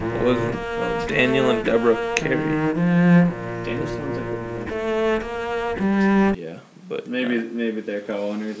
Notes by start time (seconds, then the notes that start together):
0.00 A#2
0.52 A#3
1.10 A3
1.67 A#3
2.21 D#3
2.75 F3
3.29 A#2
4.69 A3
5.21 A#3
5.79 G3